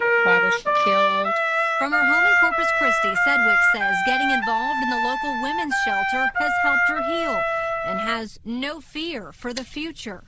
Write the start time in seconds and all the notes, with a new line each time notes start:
0.00 A#4
0.65 D5
1.24 E5
1.91 F5
2.51 E5
3.14 F5
3.79 G5
4.41 A5
5.70 G5
6.34 F5
6.95 E5